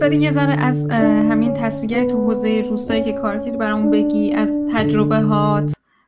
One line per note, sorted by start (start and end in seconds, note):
0.00 0.95 D3
0.98 1.42 D4
1.42 1.90 C#4
1.91 2.87 B3
2.88 3.81 C#4
3.81 4.77 D4
4.77 5.73 D3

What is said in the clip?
داری یه ذره از همین تصویرگری تو حوزه روستایی که کار کردی برامون بگی از تجربه هات